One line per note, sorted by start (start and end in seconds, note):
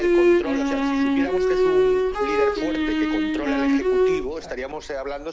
0.00 0.43 F4
0.43 1.26 C#4
1.26 2.12 F#4
2.14 2.56 G#4
2.56 3.42 D#4
3.42 3.80 C#4
3.80 4.23 F#4